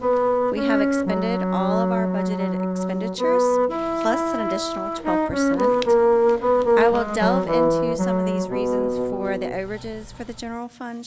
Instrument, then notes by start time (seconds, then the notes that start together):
bassoon
0.00 B3
0.54 C#4
1.05 F#3
3.17 B3
3.68 E4
5.04 D#4
5.30 C#4
5.56 B3
5.85 A#3
6.40 B3
6.64 A#3
6.91 G#3
7.19 F#3
7.45 E3
7.97 F#3
8.47 B2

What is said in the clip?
We have expended all of our budgeted expenditures, plus an additional twelve percent. I will delve into some of these reasons for the overages for the general fund